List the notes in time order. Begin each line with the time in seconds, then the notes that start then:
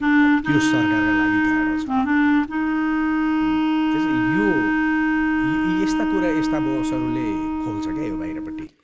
0.01 D4
0.42 D#4
1.87 C4
2.04 D4
2.48 D#4